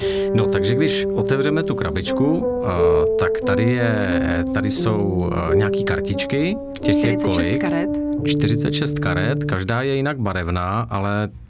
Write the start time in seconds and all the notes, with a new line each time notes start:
0.00 G3
2.06 C4
2.40 B3
2.75 A3
3.41 B3
4.07 C4
4.77 F3
5.46 G3
6.11 C#4
6.82 D4
8.18 D3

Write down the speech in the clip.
No, takže když otevřeme tu krabičku, uh, tak tady, je, tady jsou uh, nějaké kartičky. Těch 46 je kolik? karet. 46 karet, každá je jinak barevná, ale